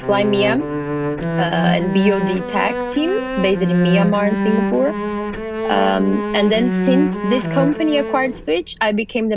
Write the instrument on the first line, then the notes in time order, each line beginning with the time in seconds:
cello
0.00 C3
0.58 D3
1.20 E3
1.51 F3
1.78 G3
2.37 B3
2.96 C4
3.53 F3
4.14 G3
4.74 G#3
5.35 A3
5.94 G#3
6.54 F#3
7.13 G#3
7.42 E3
7.72 A3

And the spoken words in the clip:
Flymia, uh, and BOD tech team based in Myanmar and Singapore. Um, and then since this company acquired Switch, I became the